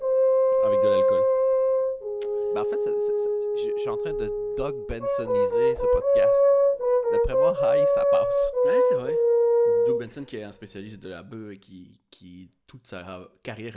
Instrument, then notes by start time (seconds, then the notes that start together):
horn
0.00 C5
2.01 G#4
4.99 C#5
5.26 B4
5.50 A#4
5.78 B4
6.01 C#5
6.79 B4
7.03 A#4
7.31 C5
7.54 C#5
8.53 B4
9.04 A#4